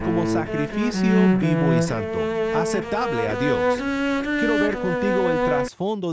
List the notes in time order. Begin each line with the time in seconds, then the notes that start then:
0.00 A2
0.46 A3
0.71 G#3
0.93 F#3
1.41 E3
1.90 A3
2.82 A#3
3.31 B3
3.78 C#4
4.24 D4
4.72 B3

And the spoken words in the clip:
como sacrificio vivo y santo, aceptable a Dios. Quiero ver contigo el trasfondo